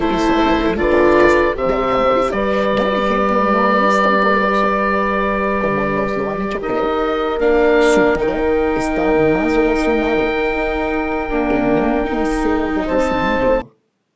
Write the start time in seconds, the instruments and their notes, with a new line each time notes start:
0.00 bassoon A3, viola E4, horn A4, oboe C5
0.75 bassoon D3, viola F4, horn B4, oboe D5
1.54 bassoon C3, viola G4, horn C5, oboe E5
2.31 bassoon G3, horn B4, oboe D5
6.60 bassoon D#4, horn A#4, oboe D#5
7.39 bassoon A#3, viola D4, oboe F5
8.17 bassoon D#3, viola D#4, oboe G5
10.54 bassoon D#4
11.29 viola A#3, bassoon D4
12.04 viola D#4, bassoon D#4
12.85 bassoon C4, horn C5, oboe A5